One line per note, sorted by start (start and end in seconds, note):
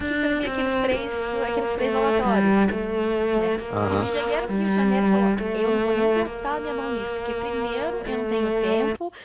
0.00 0.44 D4
0.46 0.90 C4
0.92 1.79 A#3
1.79 2.23 A3
2.23 2.68 G3
2.70 3.59 A3
3.59 4.48 A#3
4.48 5.38 G3
5.38 6.26 A3
6.26 8.05 A#3
8.06 8.96 A3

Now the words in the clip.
que servia aqueles três, aqueles três lavatórios. Né? E o engenheiro do Rio de Janeiro falou: Eu não vou nem botar minha mão nisso, porque primeiro eu não tenho tempo,